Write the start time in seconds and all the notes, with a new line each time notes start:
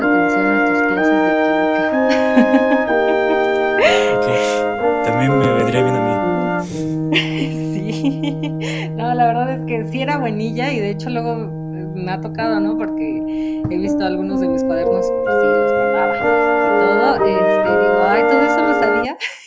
0.00 D4 F4 A#4 F5
0.96 D#4 G5
1.91 C4 C5 G#5
2.86 A#3 G4 G5
3.83 G#3 C5 F5
4.76 A#3 D4 A#4
5.25 G#3 C4
5.72 G3 D4
6.21 F3
6.65 D#3 D#4 G5
12.39 D#4
13.84 D4
14.29 C4 C5
14.82 A#3
15.25 G#3 F5
16.20 A#3 D4 A#4
16.66 G#3
17.16 G3 D#4 D#5
17.65 G#3 C5 F5
18.10 A#3 D4 A#4
18.58 G#4